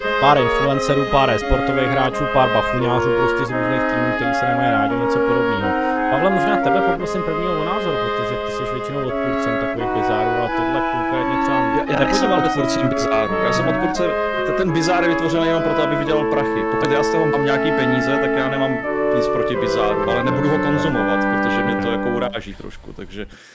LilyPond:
<<
  \new Staff \with { instrumentName = "flute" } { \time 4/4 \tempo 4 = 86 dis''2 f''4 dis''4 | cis''4 dis''4 f''4 cis''4 | fis''4 f''4 dis''2~ | dis''4 e''4 fis''4 gis''4 |
a''4 gis''8 fis''8 e''4 dis''8 e''16 fis''16 | dis''4 cis''4 e''4 cis''4~ | cis''4 e''2 d''4 | c''2 b'2 | }
  \new Staff \with { instrumentName = "oboe" } { \time 4/4 c''8 cis''8 dis''4. cis''8 c''4 | ais'4 gis'2 ais'4~ | ais'8 gis'4 ais'8 c''2~ | c''4 cis''4 b'2 |
cis''4 dis''4. cis''4. | c''4 gis'4 b'4 a'4~ | a'1 | b'8 a'16 g'16 a'4 g'2 | }
  \new Staff \with { instrumentName = "clarinet" } { \time 4/4 gis'1 | f'4 dis'4 cis'2 | dis'4 f'8 g'8 gis'2~ | gis'2 fis'4 e'4~ |
e'4 dis'4 e'8 gis'8 a'8 dis'8 | gis'8 fis'8 e'2.~ | e'4 cis'2 fis'4 | g'4 d'2. | }
  \new Staff \with { instrumentName = "bassoon" } { \time 4/4 gis8 ais8 c'8 gis8 cis'4 gis4 | ais4 c'4 cis'4 ais4 | c'4 cis'4 gis2~ | gis4 cis'4 dis'4 e'4 |
cis'4 c'4 cis'4 fis4 | gis4 cis4 gis4 a4~ | a2. d4 | e4 fis4 g2 | }
>>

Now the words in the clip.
pár influencerů, pár sportových hráčů, pár bafuňářů prostě z různých týmů, který se nemají rádi, něco podobného. Pavle, možná tebe poprosím prvního o názor, protože ty jsi většinou odpůrcem takových bizárů, ale tohle konkrétně třeba já, já nejsem odpůrcem bizárů. Já jsem mm-hmm. odpůrce, ten bizár je vytvořený jenom proto, aby vydělal prachy. Pokud já z toho mám nějaký peníze, tak já nemám nic proti bizáru, no, ale nebudu ho konzumovat, protože mě okay. to jako uráží trošku. Takže